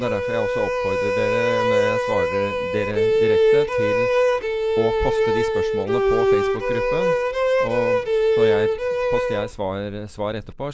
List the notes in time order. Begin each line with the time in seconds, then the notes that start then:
0.00 B4
2.94 A4
3.67 B4
4.41 A4
5.86 G4
6.60 B4
7.33 C5
7.69 B4
8.05 A4
8.77 B4